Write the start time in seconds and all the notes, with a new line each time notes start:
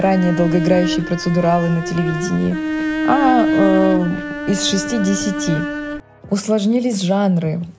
0.00 D#4
1.00 F4
2.50 D#4
4.00 D4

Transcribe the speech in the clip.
ранее долгоиграющие процедуралы на телевидении, а э, из 6-10. Усложнились жанры,